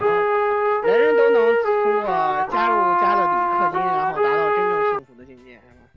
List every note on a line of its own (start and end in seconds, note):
0.00 0.83 G#4
0.83 1.64 A#4
1.64 2.06 G#4
2.06 2.48 F#4
2.51 3.73 F4
3.73 4.14 F#4
4.16 4.99 G#4